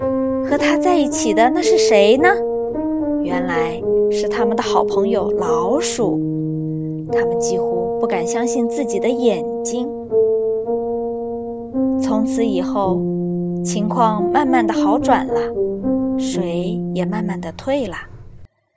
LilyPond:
\new Staff \with { instrumentName = "tuba" } { \time 4/4 \tempo 4 = 110 c'4 d'4 dis'4 a4 | ais4 dis'8 d'8 c'8 ais8 gis4 | ais8 gis8 g8 gis8 ais4 dis4~ | dis4 ais2.~ |
ais2~ ais8 a4 ais8~ | ais4. c'2 f8~ | f2 f'8 e'8 d'8 c'8 | ais8 g8 c'4 f2 | }